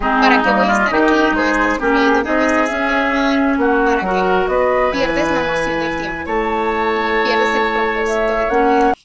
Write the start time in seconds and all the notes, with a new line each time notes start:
0.00 G#3 C4 D#4 G#4
0.43 G3 A#3 D#5
0.67 F4
0.90 D#3 D#4 G4
1.31 G#3 G#4 C5
1.79 A#3 C#4 G4 A#4
2.00 G#4
2.22 C4 D#4 G#4 D#5
2.66 C#4 E5
3.57 A#3 F#4 F#5
4.00 F#3 F#4 A#4
4.47 B3 B4 D#5
4.91 E3 E4 G#5
6.25 A3 C#5 A5
8.06 E5
8.49 A#3 C#4 F#5